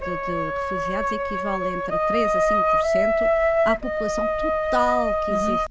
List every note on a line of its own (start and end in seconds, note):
0.00 1.89 C#5
1.89 2.82 D#5
2.82 3.77 E5
3.81 5.67 D#5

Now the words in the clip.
de, de, refugiados equivale entre 3% a 5% à população total que uhum. existe